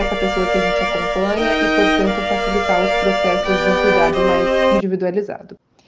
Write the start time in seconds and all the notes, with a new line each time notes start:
0.00 A#3 A#4 D5 F5
1.36 D#4 D#5 G5
2.05 A#3 D5 F5
3.43 B3 G4 G5
4.12 C4 C5 D#5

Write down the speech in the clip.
essa pessoa que a gente acompanha e, portanto, facilitar os processos de um cuidado mais individualizado.